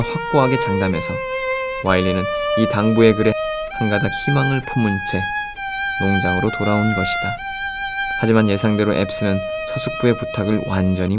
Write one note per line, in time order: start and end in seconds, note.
0.00 0.92 A#4
0.92 1.84 C5
1.85 2.77 D5
2.79 3.70 D#5
3.70 4.62 G5
4.63 5.55 G#5
5.55 6.46 G5
6.46 7.37 F5
7.37 8.30 G5
8.33 11.08 D#5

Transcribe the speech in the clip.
확고하게 장담해서 와일리는 이 당부의 글에 한가닥 희망을 품은 채 농장으로 돌아온 것이다. 하지만 예상대로 앱스는 처숙부의 부탁을 완전히